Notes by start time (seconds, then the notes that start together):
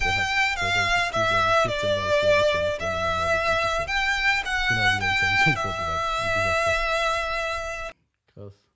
0.00 G5
0.56 F5
1.12 E5
1.67 D5
2.79 E5
3.87 G5
4.45 F#5
5.00 G5
5.55 E5